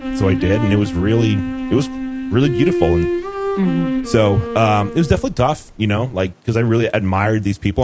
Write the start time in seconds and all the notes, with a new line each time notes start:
0.00 C4
0.40 D4
0.82 C4
2.43 F4
3.22 G4
3.63 C4
4.04 A#3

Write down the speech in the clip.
So I did, and it was really, it was really beautiful, and so um, it was definitely tough, you know, like because I really admired these people,